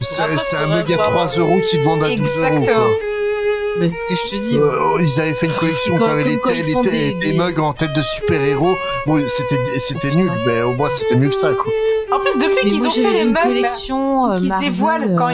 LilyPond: \new Staff \with { instrumentName = "violin" } { \time 4/4 \tempo 4 = 139 cis''2 b'4 a'4~ | a'4 b'4 a'4 gis'4~ | gis'4 ais'4 b'2~ | b'1~ |
b'2 dis''4 gis'4 | cis''4 b'2 cis''4~ | cis''4 b'8 a'8 g'4 a'4 | g'2 a'4 g'4 | }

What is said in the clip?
C'est un mug à voir, 3 euh, euros qui te vendent à 12 euros. Exactement. Bah, c'est ce que je te dis. Euh, ils avaient fait une collection comme les, quand ils les- font des, des- mugs en tête de super-héros. Bon, c'était c'était Oh, nul, mais au moins c'était mieux que ça. Quoi. En plus, depuis qu'ils ont fait les mugs collection euh, qui se dévoilent quand euh,